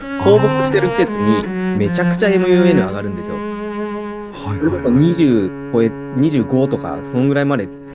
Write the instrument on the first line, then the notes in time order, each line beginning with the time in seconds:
cello
0.00 C#4
0.36 C4
0.72 A#3
1.07 G#3
1.45 F#3
1.84 F3
2.18 F#3
2.88 G#3
4.34 C#3